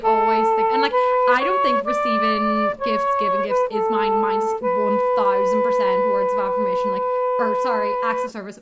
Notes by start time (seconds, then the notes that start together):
0.02 A4
0.90 B4
1.37 C#5
1.83 D5
2.78 C#5
3.47 B4
3.68 A4
4.60 B4